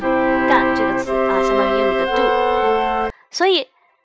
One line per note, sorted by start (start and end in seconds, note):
0.00 1.04 C3
0.00 1.03 E4
0.00 1.03 G4
0.00 1.05 C5
1.04 2.07 C4
1.04 2.08 G4
1.04 3.10 C5
1.04 2.04 E5
2.04 2.61 B3
2.04 3.10 A4
2.04 3.08 F#5
2.61 3.10 A3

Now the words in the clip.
干这个词啊，相当于英语的 do，所以